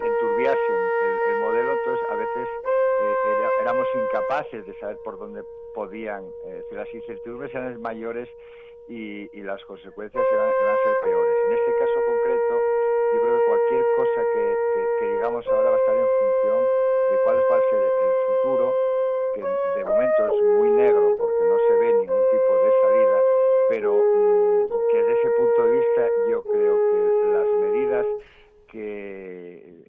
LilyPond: \new Staff \with { instrumentName = "horn" } { \time 4/4 \tempo 4 = 68 ais'2. c''4~ | c''4 ais'2.~ | ais'2.~ ais'8 c''8~ | c''8 ais'2.~ ais'8~ |
ais'4. c''2~ c''8~ | c''2 cis''8 dis''8 gis'4 | ais'4 c''2 gis'4 | ais'2 gis'2 | }